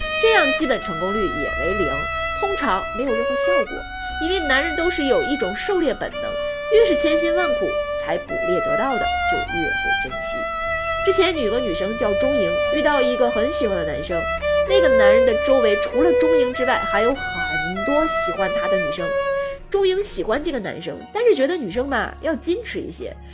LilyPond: \new Staff \with { instrumentName = "violin" } { \time 4/4 \tempo 4 = 98 dis''4 e''2.~ | e''4 cis''4 fis''2~ | fis''2 d''2~ | d''4. e''4 f''4 g''8~ |
g''8 e''2 d''4.~ | d''2. e''8 d''8 | c''4 d''4 b'4 e''4 | fis''4 e''4 d''4 cis''4 | }